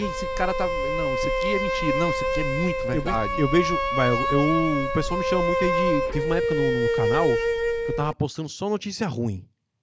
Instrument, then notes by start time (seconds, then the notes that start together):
viola
0.00 C5
3.06 C#5
5.08 C5
6.12 A#4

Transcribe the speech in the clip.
"Ih, esse cara tá. Não, isso aqui é mentira. Não, isso aqui é muito Eu ve- verdade. Eu, vejo, vai, eu, eu- o pessoal me chama muito aí de. Teve uma época no, no canal que eu tava postando só notícia ruim.